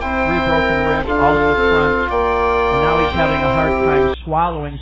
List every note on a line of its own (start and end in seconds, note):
0.00 1.05 C4
0.00 1.04 E4
0.00 0.51 C5
0.00 1.03 G5
0.51 1.02 A#4
1.04 1.55 D4
1.04 3.12 F4
1.04 2.07 A4
1.04 2.09 F5
1.55 2.07 C4
2.09 3.10 A#3
2.09 3.11 D5
2.09 4.14 G5
3.10 4.14 C4
3.10 4.14 E4
3.10 3.62 C5
3.64 4.14 G4